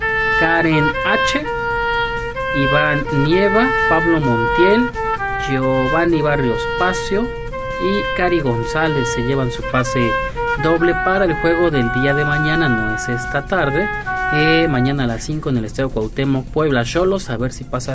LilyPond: \new Staff \with { instrumentName = "oboe" } { \time 4/4 \tempo 4 = 128 a'4. ais'8 c''4 ais'4~ | ais'4 c''4. ais'8 a'4~ | a'4 ais'4. a'8 g'4 | c''4 ais'2. |
c''2 ais'2~ | ais'8 c''16 d''16 c''4 ais'8 gis'8 fis'4 | gis'4 fis'2.~ | fis'4 gis'4 fis'2 | }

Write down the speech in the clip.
Karen H, Iván Nieva, Pablo Montiel, Giovanni Barrios Pacio y Cari González se llevan su pase doble para el juego del día de mañana, no es esta tarde, eh, mañana a las 5 en el Estadio Cuauhtémoc, Puebla Cholos, a ver si pasa